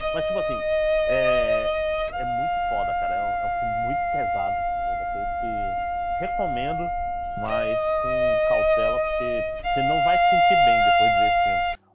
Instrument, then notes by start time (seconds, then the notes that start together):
violin
0.00 D#5
2.11 F5
7.49 D#5
9.62 F5